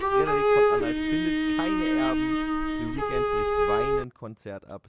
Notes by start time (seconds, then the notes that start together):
0.00 G4
0.26 G#4
0.80 D#4
2.97 G#4